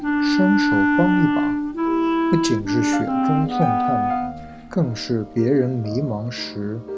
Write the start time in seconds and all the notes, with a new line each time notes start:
0.00 D4
1.74 E4
2.62 D4
3.03 C4
3.46 B3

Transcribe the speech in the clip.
伸手帮一把，不仅是雪中送炭，更是别人迷茫时